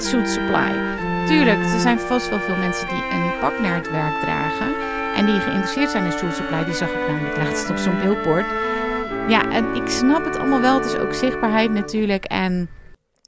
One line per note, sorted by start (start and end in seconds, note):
0.00 0.98 G3
0.00 0.95 E4
0.00 0.99 A#4
0.00 0.96 G5
0.96 1.92 F3
0.96 2.87 F4
0.96 1.94 A4
0.96 1.91 A5
1.92 2.87 A#3
1.92 2.88 D5
1.92 3.82 G5
2.87 3.83 C4
2.87 5.71 E4
2.87 3.35 C5
3.37 3.84 A#4
3.82 5.74 C#4
3.82 6.67 A4
3.82 4.78 A5
4.80 5.75 G5
5.71 8.56 D4
5.71 6.23 D4
5.71 7.63 F#5
6.23 6.69 C#4
6.67 7.17 B3
6.67 8.10 B4
7.18 7.66 A3
7.63 8.12 G3
7.63 9.54 E5
8.11 9.08 A3
8.11 9.06 A4
8.61 9.08 B3
9.08 10.03 A2
9.08 10.02 C#4
9.08 9.54 G4
9.54 11.92 F#4
9.54 11.92 D5
10.02 11.95 D3
10.02 11.93 A3